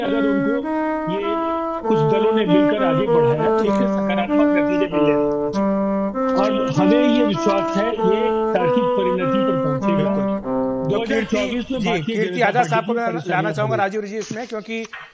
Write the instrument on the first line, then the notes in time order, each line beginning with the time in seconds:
bassoon
0.00 C#4
0.62 D#4
1.21 E4
1.82 A3
2.45 D4
2.76 C4
3.05 A#3
3.37 A3
3.65 G3
4.27 D4
4.90 D3
5.52 G3
6.12 C4
6.74 D4
7.32 E4
7.96 A3
8.57 B3
9.19 C4
9.80 G3
10.41 C3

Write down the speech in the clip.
अगर उनको ये कुछ दलों ने मिलकर आगे बढ़ाया तो उसके सकारात्मक नतीजे मिल रहे जी। और हमें ये विश्वास है ये एक तार्किक परिणति पर पहुंचेगा। दो हज़ार चौबीस में आज़ाद साहब को लाना चाहूँगा राजीव जी इसमें क्योंकि